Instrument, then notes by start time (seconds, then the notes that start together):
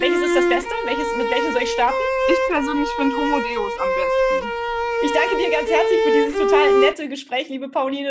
violin
0.00 F4
0.64 A#4
1.87 C5
2.54 A#4
3.78 C5
4.41 A#4
5.66 A4
6.33 G4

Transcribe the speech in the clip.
Welches ist das Beste? Welches, mit welchem soll ich starten? Ich persönlich finde Homo Deus am besten. Ich danke dir ganz herzlich für dieses total nette Gespräch, liebe Pauline.